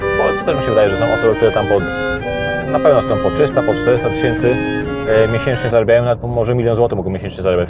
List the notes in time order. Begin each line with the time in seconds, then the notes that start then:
0.00 G3 G4 B4 D5
0.43 C4 C5 D#5
0.85 D4 F4 A#4 F5
1.31 D#4 G5
1.53 G4
1.76 C4 G#4 C5 F5
2.20 B3 G4 D5 G5
2.65 C4 C5 D#5
3.09 G#4
3.51 D4 F4 A#4 F5
3.95 D#4 G5
4.40 C4 G#4 G#5
4.84 C#4 F5
5.10 C4
5.29 C#4 C#5
5.50 D#4 C5 F#5